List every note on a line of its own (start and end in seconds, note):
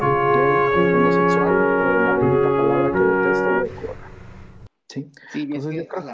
0.00 0.74 C#3
0.00 0.72 F4
0.00 1.84 G#4
0.00 1.46 C#5
0.72 1.47 F3
0.72 3.64 C#4
1.47 2.20 F#3
1.47 2.20 A#4
1.84 2.57 F#4
2.21 2.92 C#3
2.21 2.94 G#4
2.57 2.93 F4
2.92 3.65 F#3
2.92 3.66 F#4
2.92 3.67 A#4